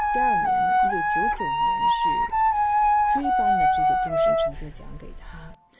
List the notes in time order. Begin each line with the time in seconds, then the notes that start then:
0.00 G#5
0.45 F#5
0.89 G#5
1.37 A#5
2.31 A5
2.51 G#5
3.21 F#5
4.07 E5